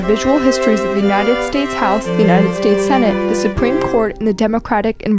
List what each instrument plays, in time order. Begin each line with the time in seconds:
0.00 cello C4, viola G4, violin C5 E5
0.98 cello B3, violin D5 F5
1.51 cello C4, violin C5 E5
2.03 cello F3, viola A4, violin D5
2.53 cello G3, viola G4
3.03 viola F4, violin B4
3.54 cello C3, viola E4, violin G4 C5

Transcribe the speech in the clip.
visual histories of the United States House, the United States Senate, the Supreme Court, and the Democratic and